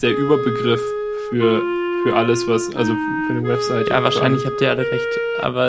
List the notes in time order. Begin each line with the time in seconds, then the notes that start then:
0.02 G#4
1.38 F4
2.74 D#4
3.42 G#4
4.77 A#4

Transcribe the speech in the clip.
der Überbegriff für, für alles, was, also für eine Website. Ja, wahrscheinlich habt ihr alle recht, aber